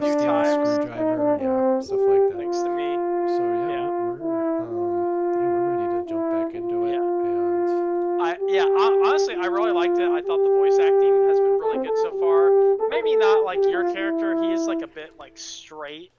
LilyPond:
\new Staff \with { instrumentName = "horn" } { \time 4/4 \tempo 4 = 129 d'2 dis'8 d'8 c'4 | g'4 f'2.~ | f'4 e'4 f'2~ | f'4 e'4 f'2~ |
f'2 g'2 | f'2 g'2~ | g'4 a'16 c'16 a'8 g'4. a'16 ais'16 | a'4 g'8 f'8 e'2 | }